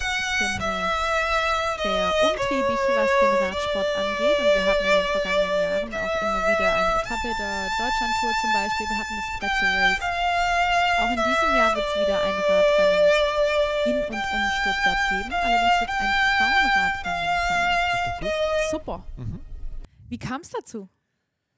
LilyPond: \new Staff \with { instrumentName = "violin" } { \time 4/4 \tempo 4 = 102 fis''4 e''2 dis''4 | cis''2 d''2~ | d''2 e''2 | a''1 |
g''4 f''2 e''4 | d''1 | g''2 f''4 g''4~ | g''4 f''2 dis''4 | }